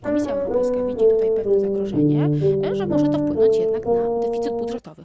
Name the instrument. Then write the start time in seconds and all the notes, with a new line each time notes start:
tuba
0.04 D4
0.24 C#4
0.50 B3
0.96 A3
1.44 G3
1.93 D3
2.40 G3
2.90 D4
3.35 A3
3.85 A#3